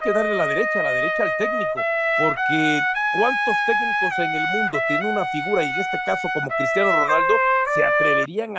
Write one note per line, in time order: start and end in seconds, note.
0.00 1.76 D#5
1.76 2.35 E5
2.36 2.94 F#5
2.94 4.11 G#5
4.11 4.70 F#5
4.73 5.01 E5
5.01 6.48 F#5
6.49 7.08 E5
7.08 7.66 C5
7.66 8.25 D5